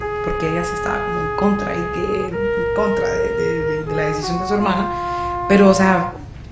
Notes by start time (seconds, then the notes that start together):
0.00 G#4
2.31 A#4
3.85 G#4
4.22 F#4
4.59 F4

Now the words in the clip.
porque ella se estaba como en contra y que en contra de, la decisión de su hermana. Pero, o sea,